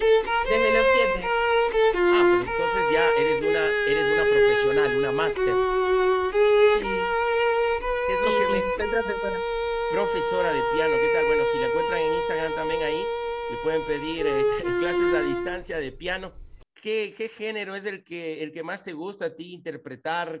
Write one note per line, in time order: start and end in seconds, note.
0.00 0.24 A4
0.26 0.45 A#4
0.45 1.18 C5
1.22 1.71 A#4
1.72 1.94 A4
1.94 2.42 F4
2.46 3.40 A#4
3.40 5.35 G#4
5.35 6.32 F#4
6.32 6.81 G#4
6.82 7.80 A#4
7.80 8.78 B4
8.80 14.16 A#4
14.16 14.63 G#4
14.63 15.60 F4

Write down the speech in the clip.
Desde los siete. Ah, pero entonces ya eres una, eres una profesional, una máster. Sí. ¿Qué es lo que me... Soy profesora profesora de piano. ¿Qué tal? Bueno, si la encuentran en Instagram también ahí, le pueden pedir eh, clases a distancia de piano. ¿Qué, ¿Qué, género es el que, el que más te gusta a ti interpretar?